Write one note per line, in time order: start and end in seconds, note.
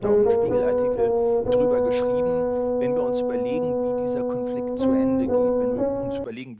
0.02 0.25 G#3
0.25 0.49 A#3
0.49 0.97 B3
0.97 1.45 A#3
1.45 4.78 B3
4.78 5.26 C4
5.28 5.76 B3
5.77 6.24 C#4